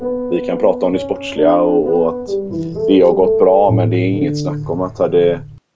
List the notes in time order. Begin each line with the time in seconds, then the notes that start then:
0.00 B3
0.92 C#4
1.36 D4
1.85 B3
2.27 G3
2.50 E3
2.74 A3
2.98 G3
3.21 A3
3.67 A2
4.12 D3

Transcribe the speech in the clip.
vi kan prata om det sportsliga och, och att det har gått bra men det är inget snack om att hade,